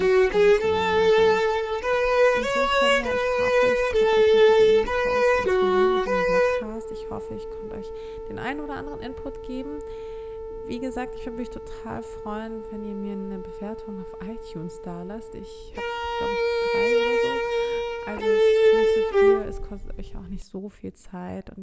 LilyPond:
\new Staff \with { instrumentName = "violin" } { \time 4/4 \tempo 4 = 99 fis'8 gis'8 a'2 b'4 | cis''4 b'4. a'4. | b'4 fis'4 b'4 a'4~ | a'1~ |
a'1~ | a'1~ | a'2 ais'2~ | ais'2 a'4. g'8 | }